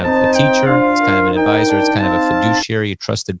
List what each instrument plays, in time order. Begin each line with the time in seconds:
0.00 tuba C4, trombone D#4, horn C5, trumpet A5
0.33 trumpet G5
0.66 tuba D4, trombone F4, trumpet F5
0.99 horn A#4
1.30 tuba D#4, trombone D#4, trumpet G5
1.67 trombone D4
1.98 trombone C4, horn F5, trumpet A5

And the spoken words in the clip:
of a teacher, it's kind of an advisor, it's kind of a fiduciary, a trusted